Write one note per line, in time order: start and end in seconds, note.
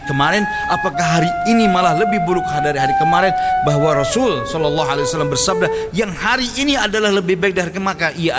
0.00 0.91 G#5
0.93 2.27 F5
2.27 2.73 F#5
2.76 3.21 G5
3.21 3.66 F#5
3.66 4.11 E5
4.11 4.56 C#5
4.57 5.47 B4
5.47 5.93 A4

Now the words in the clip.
kemarin apakah hari ini malah lebih buruk dari hari kemarin? Bahwa Rasul Shallallahu Alaihi Wasallam bersabda yang hari ini adalah lebih baik dari maka ia